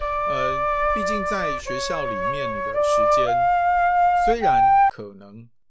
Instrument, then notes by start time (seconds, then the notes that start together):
flute
0.00 D5
1.65 C#5
2.73 D5
3.26 F5
4.40 G5